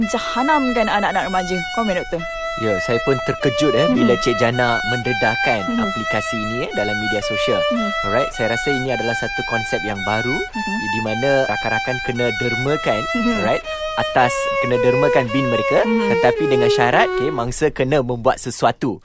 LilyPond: \new Staff \with { instrumentName = "violin" } { \time 4/4 \tempo 4 = 110 e''2 fis''2 | e''2~ e''16 d''4 e''8.~ | e''16 fis''4 g''4 e''4.~ e''16~ | e''16 fis''4 d''4 e''4 fis''8.~ |
fis''16 g''2 fis''4 a''8.~ | a''16 g''2 fis''4 e''8.~ | e''4 dis''4 cis''4 b'4 | cis''4 ais'4 gis'4 fis'4 | }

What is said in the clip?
menjahanamkan anak-anak remaja? Komen doktor Ya, saya pun terkejut eh bila Cik Jana mendedahkan Mhm. aplikasi ini eh dalam media sosial. Alright, saya rasa ini adalah satu konsep yang baru Mhm. di mana rakan-rakan kena dermakan, alright, atas kena dermakan bin mereka tetapi dengan syarat okay, mangsa kena membuat sesuatu.